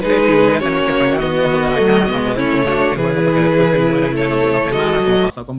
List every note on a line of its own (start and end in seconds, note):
0.00 0.61 G#3
0.00 0.60 D#4
0.00 0.60 G#4
0.00 0.58 B4
0.58 1.20 A#3
0.58 1.19 C#4
0.58 2.35 F#4
0.58 1.17 C#5
1.19 1.75 B3
1.19 1.79 B3
1.19 2.37 D#5
1.75 2.08 F#3
1.75 2.04 A3
2.07 2.38 G#3
2.07 2.35 B3
2.35 2.95 A3
2.35 2.65 C#4
2.35 2.64 E4
2.35 2.97 C#5
2.67 2.96 D4
2.67 2.96 F#4
2.95 4.11 E3
2.95 4.70 E4
2.95 4.14 G#4
2.95 4.14 B4
4.11 4.70 A3
4.11 5.30 A4
4.11 4.72 C#5
4.70 4.99 G#3
4.70 5.29 F#4
4.70 5.30 D#5
4.99 5.28 F#3